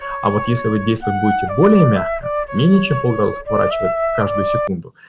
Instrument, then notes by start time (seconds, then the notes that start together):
flute
0.00 C#5
1.00 F#5
1.48 D5
1.96 E5
2.22 D5
2.46 C#5
3.45 D5
3.70 E5
4.19 D5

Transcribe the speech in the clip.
А вот если вы действовать будете более мягко, менее чем полградуса поворачивать в каждую секунду,